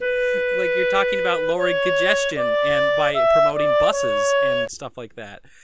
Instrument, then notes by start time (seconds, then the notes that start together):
clarinet
0.00 B4
1.57 C#5
2.35 D5
3.13 E5
3.53 D5
3.91 C#5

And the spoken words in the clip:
like you're talking about lowering congestion and by promoting buses and stuff like that.